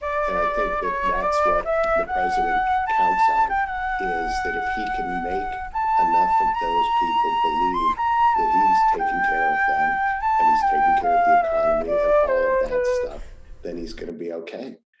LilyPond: \new Staff \with { instrumentName = "flute" } { \time 4/4 \tempo 4 = 147 d''2 cis''4 d''4 | e''4 fis''2 a''4~ | a''8 g''8 fis''2.~ | fis''2 a''2 |
ais''2. c'''8 ais''8~ | ais''8 a''4. g''2~ | g''4 a''4 g''4 f''4 | e''4 d''4 c''4 b'4 | }